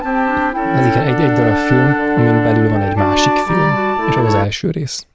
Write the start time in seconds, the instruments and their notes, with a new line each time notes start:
0.00 clarinet C4, bassoon C4, oboe G4, flute A5
0.27 clarinet D4
0.51 bassoon C#4, clarinet E4, oboe A4, flute G5
1.04 clarinet D4, bassoon D4, flute F#5
1.97 bassoon D3
2.74 flute G5
2.94 bassoon D4, clarinet F#4, oboe D5, flute A5
3.45 bassoon G3, clarinet G4, flute A#5
3.71 clarinet F#4, flute A5
3.96 bassoon A3, clarinet E4
4.23 oboe C#5